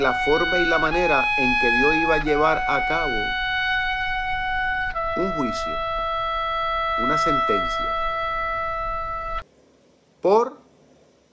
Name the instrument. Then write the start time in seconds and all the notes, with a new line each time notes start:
oboe
0.00 F#5
0.90 G#5
2.25 F#5
4.94 E5